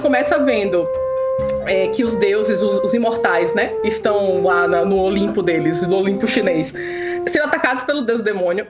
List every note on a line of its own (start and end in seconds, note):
0.00 0.63 D5
0.63 1.64 C5
1.67 1.99 A4
1.99 2.33 A#4
2.33 3.00 C5
3.00 3.67 A#4
3.67 4.00 A4
4.00 5.01 G4
5.02 5.36 E4
5.36 6.03 F4
6.03 6.70 C4
6.72 7.40 F4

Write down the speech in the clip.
começa vendo é, que os deuses, os, os, imortais, né, estão lá na, no Olimpo deles, no Olimpo chinês, sendo atacados pelo deus demônio.